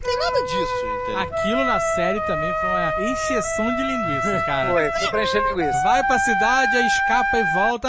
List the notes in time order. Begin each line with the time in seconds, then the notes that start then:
0.02 B4
1.31 E5
2.14 D#5
3.43 E5
5.12 C5
5.58 F#5
6.01 G5